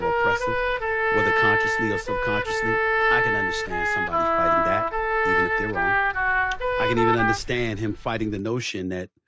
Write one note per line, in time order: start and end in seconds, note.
0.00 0.39 A#4
0.39 0.80 B4
0.80 2.03 A4
2.06 2.45 B4
2.45 3.68 A4
3.70 4.10 G#4
4.10 4.91 E4
4.91 5.73 A4
5.74 6.14 G4
6.14 6.55 F#4
6.60 6.96 B4
6.96 7.16 A4
7.17 7.37 G4